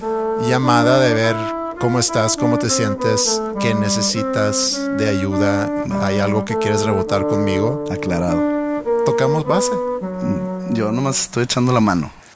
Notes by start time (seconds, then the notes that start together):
0.00 A3
0.61 D4
1.20 E4
1.75 F4
2.07 E4
2.36 D4
2.67 C4
2.96 B3
3.24 A3
3.53 G3
4.13 C4
4.70 C#4
5.29 D4
5.88 G3
6.47 A3
7.05 D3
8.26 D4
8.84 A#3
9.43 B3
10.00 F#3